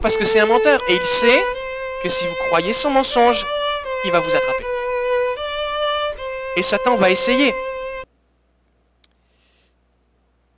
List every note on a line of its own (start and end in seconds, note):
0.03 0.78 A4
0.78 1.54 B4
1.54 3.08 C5
3.10 3.84 D5
3.84 4.60 C5
4.61 5.36 B4
5.36 6.13 D5
6.17 8.04 C5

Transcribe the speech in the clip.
Parce que c'est un menteur. Et il sait que si vous croyez son mensonge, il va vous attraper. Et Satan va essayer.